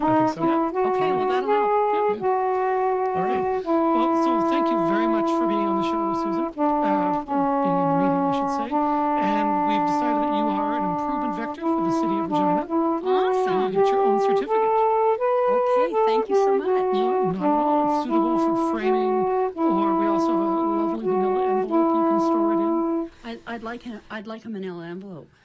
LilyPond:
\new Staff \with { instrumentName = "saxophone" } { \time 4/4 \tempo 4 = 83 dis'8 e'8 fis'4 gis'4 fis'4~ | fis'4 e'2.~ | e'4 d'4 cis'2 | d'1 |
e'4 d'8 e'8 fis'4 g'4 | a'4 b'4 a'8 g'8 fis'4 | d'4 e'4 fis'4 e'4~ | e'4 fis'4 e'2 | }